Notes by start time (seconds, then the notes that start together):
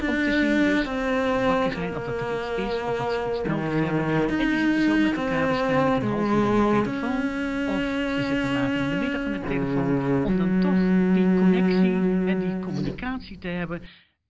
0.00 D4
0.85 C4
1.73 A#3
3.47 D#3
4.29 D#4
5.15 C4
6.01 G#3
6.85 C#4
9.47 C#3
10.27 F#3